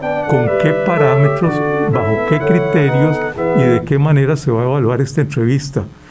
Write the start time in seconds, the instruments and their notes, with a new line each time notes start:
0.00 tuba B3, trombone D4, horn D5, trumpet G5
0.23 tuba A3, trumpet F#5
0.46 tuba G3, trombone B4, trumpet E5
0.94 tuba A3, trombone A4, horn C#5
1.22 trombone G4
1.41 tuba D3, trombone F#4, horn A4, trumpet D5
1.91 tuba C#4, trombone E4, trumpet E5
2.15 tuba B3
2.39 tuba A3, horn C#5, trumpet F#5
2.86 tuba B3, trombone D#4, horn B4
3.10 horn A4
3.34 tuba E3, trombone B3, horn G#4, trumpet E5